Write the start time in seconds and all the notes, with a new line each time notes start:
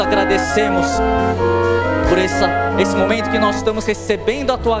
0.00 C4 D#4 G#4 G#5
0.23 F#5
0.45 C#4 F5
0.68 A#4
0.88 A3 C4 C5
1.36 A#3 F4 A#4 C#5
1.81 C4 D#4 D#5
2.04 G#4
2.27 C#4 F5
2.70 G3 A#4 D#5
3.16 G#3 C4 G#4